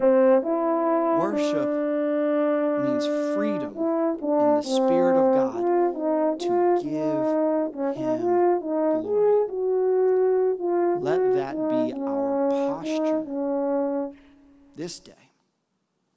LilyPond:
\new Staff \with { instrumentName = "horn" } { \time 4/4 \tempo 4 = 136 c'4 e'2 d'4~ | d'1~ | d'8 e'4 d'4 c'4.~ | c'8 f'4 dis'4 f'4 dis'8~ |
dis'4. cis'8 dis'8 f'4 dis'8~ | dis'8 gis'4 fis'2~ fis'8 | f'4 fis'4 dis'4 cis'4~ | cis'4 dis'4 cis'2 | }